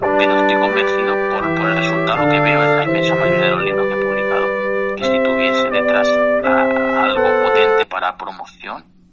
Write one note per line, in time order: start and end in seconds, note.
0.00 1.40 G3
0.00 0.71 D4
0.00 1.58 B4
0.00 1.40 D5
0.71 2.14 G4
1.40 2.11 E3
1.40 2.12 E5
1.58 2.12 C#5
2.14 2.83 D3
2.14 2.87 A4
2.14 2.86 D5
2.14 2.84 F5
2.83 3.19 E3
2.83 7.14 G4
2.83 3.57 C5
2.83 3.55 E5
3.23 3.59 F3
3.56 5.01 G3
3.56 5.00 B4
3.56 4.99 D5
5.00 5.69 C4
5.00 5.72 C5
5.00 5.69 E5
5.69 6.41 B3
5.69 6.41 D5
5.69 6.43 D5
6.42 7.13 C4
6.42 7.83 C5
6.42 7.14 E5
7.14 7.51 B3
7.14 7.83 A4
7.14 7.83 F#5
7.51 7.83 A3